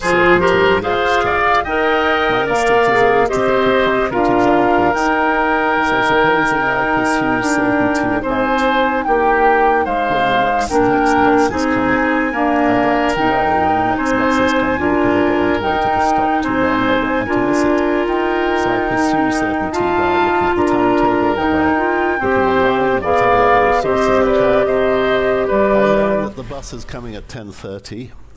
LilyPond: <<
  \new Staff \with { instrumentName = "flute" } { \time 4/4 \tempo 4 = 73 c''4 f''4 g''4 f''4 | dis''4 f''4 g''2~ | g''2 gis''4 g''4 | f''4 g''4 gis''2 |
g''4 gis''2 g''4 | gis''2 g''2 | a''4 ais''4 g''2 | f''4 dis''8 d''8 dis''4 d''4 | }
  \new Staff \with { instrumentName = "oboe" } { \time 4/4 gis'8 ais'8 c''8 d''8 dis''4 d''4 | c''4 ais'2.~ | ais'2 c''4 g'4 | c''4 ais'4 gis'4 ais'4~ |
ais'4 c''4 ais'2 | c''4 ais'2. | f''4 ais'2 c''4 | d''4 c''8 b'8 c''4 b'4 | }
  \new Staff \with { instrumentName = "clarinet" } { \time 4/4 f'8 g'8 gis'4 ais'4. gis'8 | g'4 f'4 dis'2~ | dis'1~ | dis'4 d'4 dis'4 ais4 |
dis'2 f'4 dis'4~ | dis'4 f'2 dis'4 | f'2 dis'8 f'8 g'4 | gis'4 g'2. | }
  \new Staff \with { instrumentName = "bassoon" } { \time 4/4 f4 f'4 dis'4 ais4 | c'4 d'4 dis'4 dis4 | dis'4 d'4 c'4 ais4 | gis4 ais4 c'4 d'4 |
dis'4 c'4 d'4 dis'4 | c'4 d'4 dis'2~ | dis'4 d'4 dis'4 c'4 | b4 c'4 c4 g4 | }
>>